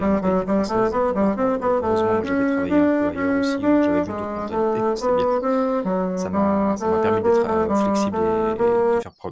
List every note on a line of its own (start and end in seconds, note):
0.00 0.21 G3
0.21 0.44 F#3
0.46 0.68 G3
0.68 0.90 A3
0.91 1.13 B3
1.14 1.36 G3
1.36 1.58 C4
1.60 1.81 B3
1.81 2.22 A3
2.22 2.67 C#4
2.68 3.13 D4
3.14 3.59 C#4
3.61 4.06 D4
4.06 4.50 G#3
4.50 4.95 A3
5.00 5.41 B3
5.41 5.84 C4
5.84 6.29 F#3
6.32 6.77 G3
6.79 7.22 A3
7.22 7.45 A#3
7.46 7.67 A3
7.67 8.11 G3
8.11 8.56 A3
8.57 9.02 A#3